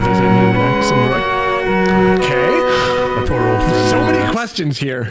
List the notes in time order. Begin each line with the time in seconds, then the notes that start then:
0.00 F#3 C#4 A#4 F#5
0.53 G#3 B4
1.08 A#3 F#4 C#5
1.64 F#3 A#4
2.17 B3 B4 D#5
3.25 B2 D#4 F#4 B4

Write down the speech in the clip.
visit Numinex and we're like Okay. my poor old friend So many Numinex. questions here.